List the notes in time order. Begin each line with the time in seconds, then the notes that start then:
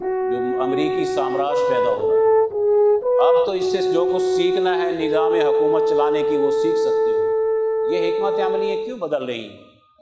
0.00 F#4
1.49 B4
2.00 A4
2.50 G#4
3.01 B4
3.47 F#4
4.98 A4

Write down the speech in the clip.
جو امریکی سامراج پیدا ہو رہا ہے۔ اب تو اس سے جو کچھ سیکھنا ہے نظام حکومت چلانے کی، وہ سیکھ سکتے ہو۔ یہ حکمت عملیاں کیوں بدل رہی ہیں؟